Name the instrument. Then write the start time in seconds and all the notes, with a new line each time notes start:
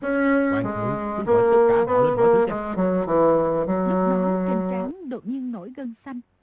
bassoon
0.02 C#4
0.63 G#3
1.26 A#3
1.86 B3
2.16 A#3
2.49 G#3
2.76 F#3
3.06 E3
3.66 F#3